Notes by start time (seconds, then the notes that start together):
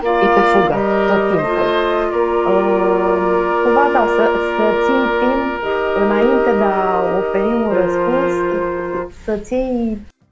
0.00 A#3 F4 D5 F5
0.71 G3 G4 A#4 D#5
1.37 A3 C5
1.46 F4
2.10 A#3 A#4 D5
5.61 D#3 G4 D#5
7.69 F3 F4 C5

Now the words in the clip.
e pe fugă tot timpul. Ehm, cumva, da, să, să-ți iei timp înainte de a oferi un răspuns, să-ți iei